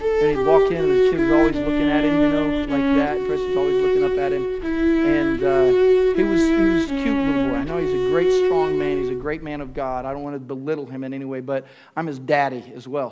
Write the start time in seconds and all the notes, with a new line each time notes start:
0.00 A4
0.34 G4
0.76 F#4
1.16 E4
1.52 D4
2.67 C#4
3.07 F#4
4.62 E4
5.38 F#4
6.15 E4
6.87 C#4
7.68 F#4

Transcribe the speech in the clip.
Know, he'd walk in, and the kid was always looking at him, you know, like that. And Preston was always looking up at him, and uh, he was he was cute little boy. I know he's a great, strong man. He's a great man of God. I don't want to belittle him in any way, but I'm his daddy as well.